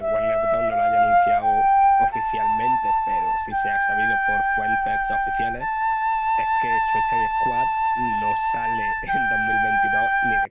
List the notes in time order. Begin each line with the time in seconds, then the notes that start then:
0.00 E5
0.69 F5
1.41 G5
2.11 A5
3.50 G5
5.59 A5
9.07 G5